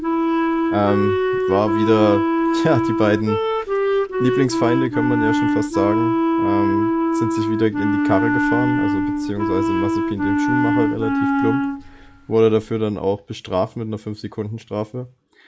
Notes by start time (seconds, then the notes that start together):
0.00 E4
0.83 F#4
1.63 E4
3.23 A4
3.66 G4
4.09 F#4
4.47 E4
4.90 D4
5.69 E4
7.70 D4
9.36 E4
10.15 D4
10.96 C#4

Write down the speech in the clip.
Ähm, war wieder, ja, die beiden Lieblingsfeinde, kann man ja schon fast sagen, ähm, sind sich wieder in die Karre gefahren, also beziehungsweise Mazepin dem Schuhmacher relativ plump, wurde dafür dann auch bestraft mit einer 5-Sekunden-Strafe.